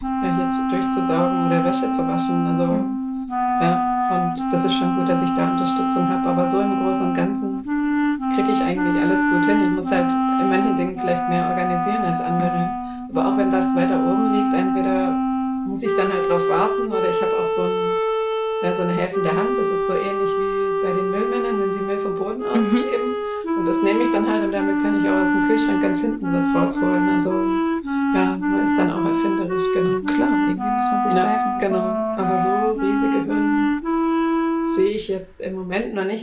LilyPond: \new Staff \with { instrumentName = "clarinet" } { \time 4/4 \tempo 4 = 55 c'2. b4 | c'2. d'8 c'8 | d'4 c'4 b2 | c'2~ c'8 g'4 a'8~ |
a'4. g'2~ g'8~ | g'8 gis'4 e'4 d'4. | cis'8 d'8 e'8 cis'8 d'8 e'8 fis'8 d'8 | b4 a8 b8 cis'8 d'8 e'4 | }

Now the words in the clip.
ja jetzt durchzusaugen oder Wäsche zu waschen. Also Mhm. ja, und das ist schon gut, dass ich da Unterstützung habe. Aber so im Großen und Ganzen kriege ich eigentlich alles gut hin. Ich muss halt in manchen Dingen vielleicht mehr organisieren als andere. Aber auch wenn was weiter oben liegt, entweder muss ich dann halt drauf warten oder ich habe auch so ein ja, so eine helfende Hand. Das ist so ähnlich wie bei den Müllmännern, wenn sie Müll vom Boden aufheben. Und das nehme ich dann halt und damit kann ich auch aus dem Kühlschrank ganz hinten was rausholen. Also ja, man ist dann auch erfinderisch, genau. Klar, irgendwie muss man sich zu Ja, helfen wissen. genau. Aber so riesige Hürden sehe ich jetzt im Moment noch nicht.